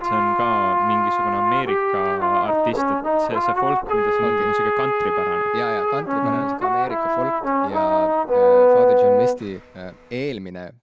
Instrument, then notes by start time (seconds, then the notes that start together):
trombone
0.00 F4
1.66 G4
2.21 F4
2.46 D#4
2.76 C#4
3.03 D#4
3.34 F4
3.56 F#4
3.89 G#4
6.06 C#4
6.60 F#4
6.89 E4
7.43 C#4
7.73 D#4
8.27 B3